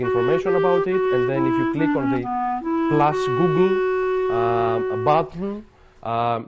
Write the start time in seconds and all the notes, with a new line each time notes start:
0.00 F#4
0.42 G4
0.88 F#4
1.31 E4
1.75 D4
1.96 C#4
2.20 B3
2.61 E4
3.08 F#4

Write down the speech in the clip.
information about it, and then if you click on the plus Google um, button, um,